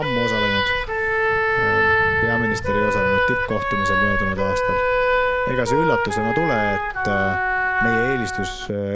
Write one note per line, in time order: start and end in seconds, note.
0.00 0.87 B4
0.87 2.61 A4
2.64 3.48 B4
3.48 4.35 C#5
4.36 5.65 B4
5.65 6.08 A#4
6.08 6.94 G#4
6.94 8.68 F#4